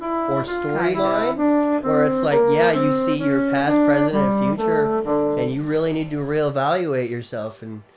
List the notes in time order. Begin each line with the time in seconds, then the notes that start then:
0.00 E4
0.46 F4
0.93 E4
1.36 D4
1.82 C4
2.30 A#3
2.72 C4
3.18 C#4
3.66 D4
4.11 G3
4.57 A3
5.04 D3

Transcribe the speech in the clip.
or storyline where it's like yeah you see your past, present, and future, and you really need to reevaluate yourself and